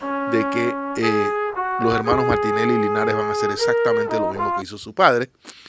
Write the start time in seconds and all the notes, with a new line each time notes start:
0.01 C#4
1.02 G#4
1.55 F#4
2.04 G#4
3.58 A#4
4.08 D#4
4.38 F4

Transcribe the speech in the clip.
de que eh, los hermanos Martinelli y Linares van a hacer exactamente lo mismo que hizo su padre,